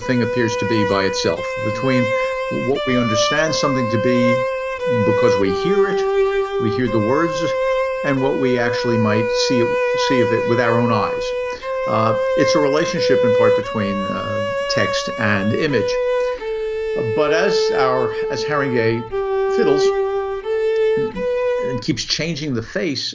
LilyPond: \new Staff \with { instrumentName = "violin" } { \time 4/4 \tempo 4 = 88 b'2 c''2 | d''4 c''2 b'4 | g'2 c''2 | b'1~ |
b'4 c''2 b'4 | cis''2. b'4 | a'1 | g'2 a'4 b'4 | }